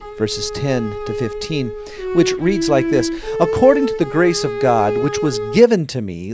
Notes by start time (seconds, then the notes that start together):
0.00 G#4
1.98 F#4
2.40 E4
3.22 A4
3.99 G#4